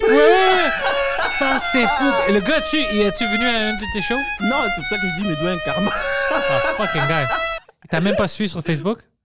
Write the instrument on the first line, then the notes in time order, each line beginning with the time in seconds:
violin
0.00 A4
0.39 E5
0.79 C#5
1.22 F#5
1.60 F5
1.98 C#5
2.39 D#5
3.18 F5
3.60 F#5
3.81 A#5
3.98 G#5
4.40 F5
4.79 F#5
5.22 D#5
6.00 C#5
6.81 E5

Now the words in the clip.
Ouais, ouais, ouais. Ça, c'est fou. Et Le gars, tu, es-tu venu à un de tes shows? Non, c'est pour ça que je dis, il me doit un karma? Ah, fucking guy. T'as même pas suivi sur Facebook?